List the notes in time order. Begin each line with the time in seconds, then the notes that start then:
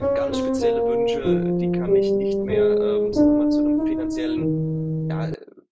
0.00 C#4
0.31 C4
0.60 A#3
1.24 F3
1.86 G3
2.49 G#3
3.15 D4
3.77 D#4
4.37 D#3